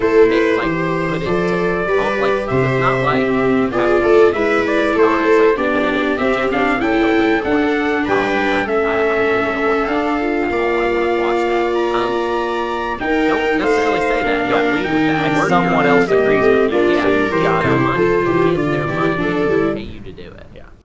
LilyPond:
<<
  \new Staff \with { instrumentName = "trumpet" } { \time 4/4 \tempo 4 = 97 c''2 d''2 | e''2 d''4 e''8 d''8 | c''4 d''4 e''8 f''8 g''4 | fis''4 g''4 e''2 |
f''2. ais''4~ | ais''4 g''4 f''2 | g''4 f''4 dis''4 d''4 | c''2 d''2 | }
  \new Staff \with { instrumentName = "viola" } { \time 4/4 a'8 b'8 c''2 b'4 | c''4 g'4 gis'8 a'8 b'4 | a'4 g'2 a'4~ | a'4 b'4 a'2~ |
a'4 d''2.~ | d''4 ais'4 c''4 ais'4~ | ais'4. a'8 g'4 f'8 ais'8~ | ais'8 a'16 g'16 a'8 g'8 f'8 g'8 a'4 | }
  \new Staff \with { instrumentName = "viola" } { \time 4/4 e'4 g'4 a'4 g'4~ | g'4 c'4 f'4 e'4~ | e'4 d'4 c'8 d'8 e'4 | d'2 cis'2 |
d'8 f'2.~ f'8~ | f'4 dis'2 d'4 | dis'8 d'8 c'4 ais8 c'8 d'4 | g'8 e'8 f'4. e'8 d'8 e'8 | }
  \new Staff \with { instrumentName = "tuba" } { \time 4/4 a4 e4 f4 g4 | c4 c'4 b8 a8 gis4 | a4 b4 c'4 cis'4 | d'4 g4 a2 |
d'4 ais2.~ | ais4 dis'4 a4 ais4 | dis4 f4 g8 a8 ais8 g8 | e8 c8 f8 e8 d8 e8 f8 g8 | }
>>